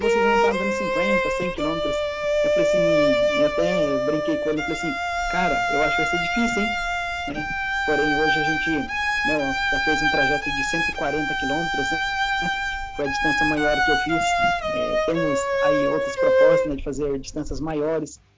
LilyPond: \new Staff \with { instrumentName = "violin" } { \time 4/4 \tempo 4 = 115 ais'4 c''2 d''4~ | d''1~ | d''8. f''2.~ f''16~ | f''2 g''2~ |
g''4 gis''4 g''2 | gis''4 g''2.~ | g''4 gis''4 fis''4 f''4 | dis''4 cis''2 c''4 | }